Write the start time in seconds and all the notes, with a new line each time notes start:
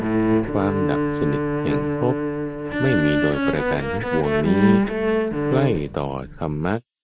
0.00 A2
0.47 D3
2.72 D4
3.34 C#4
3.57 B3
3.79 A#3
4.02 B3
4.24 A3
4.44 G3
4.88 A3
5.31 D3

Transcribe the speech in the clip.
ความดับสนิท แห่งภพไม่มีโดยประการทั้งปวงนี้ใกล้ต่อธรรมะ